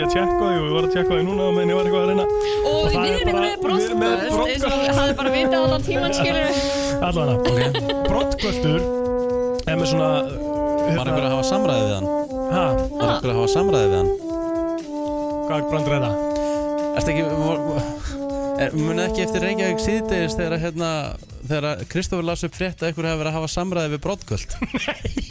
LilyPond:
\new Staff \with { instrumentName = "horn" } { \time 4/4 \tempo 4 = 93 f'4 fis'4 gis'2~ | gis'4 f'8 fis'8 f'8 dis'8 cis'4 | c'4 cis'2 b4 | cis'4 b2 c'4 |
d'4 c'4. d'8 c'4 | d'8 g'4. e'4 d'4~ | d'1 | cis'4 a2. | }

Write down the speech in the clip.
ég að tjekka því Og ég var að tjekka því núna og meðan ég var eitthvað að reyna Og það við er erum bara- með brottkvöld eins og broddgöld. hafði bara vitað allan tíman skilur Allavega Ok. Brottgöldur Er með svona uh, Var ykkur að hafa samræði við hann? Ha? Var ykkur að hafa samræði við hann? Hvað brandur þetta? Ertu ekki vor, er, Munið ekki eftir Reykjavík síðdegis Þegar að, hérna Þegar Kristofur las upp frétt að ykkur hafa verið að hafa samræði við brottgöld Nei